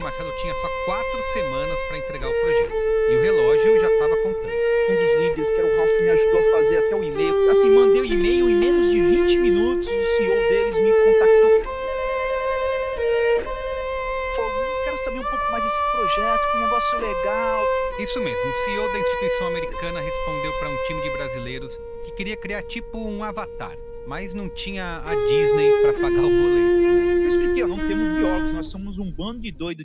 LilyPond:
\new Staff \with { instrumentName = "viola" } { \time 4/4 \tempo 4 = 67 c''2~ c''8 ais'8 a'4~ | a'4 ais'4 a'2 | g'4 f'2 ais'4 | a'4 c''4. ais'8 c''4~ |
c''4 d''2 c''4 | b'2 c''2 | ais'1 | gis'4 f'2 dis'4 | }